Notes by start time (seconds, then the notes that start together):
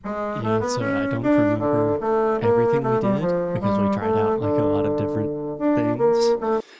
0.04 G#3
0.43 A3
0.60 B3
0.79 C#4
1.22 D4
1.59 D3
2.00 A3
2.41 A#3
2.82 A3
3.01 G3
3.20 F3
3.60 G3
3.99 A3
4.39 D3
5.58 D4
5.97 A#3
6.41 A3